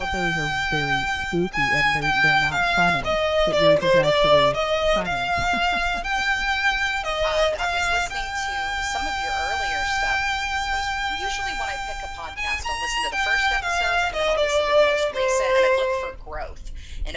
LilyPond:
\new Staff \with { instrumentName = "violin" } { \time 4/4 \tempo 4 = 119 g''2. gis''4 | g''4 f''4 dis''4 d''8 c''8 | d''4 dis''4 f''2 | g''2 dis''4 f''4 |
g''1~ | g''1~ | g''8 gis''8 ais''4 g''4 f''4 | dis''8 d''4. c''2 | }